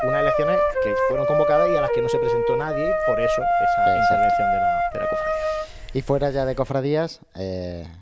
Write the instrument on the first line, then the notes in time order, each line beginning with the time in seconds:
flute
0.00 D#5
0.34 D5
0.74 C5
1.13 D5
1.87 A#4
2.63 D#5
3.39 F5
4.91 D#5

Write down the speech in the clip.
Unas elecciones que fueron convocadas y a las que no se presentó nadie, y por eso esa intervención de la, de la cofradía. Y fuera ya de cofradías, eh,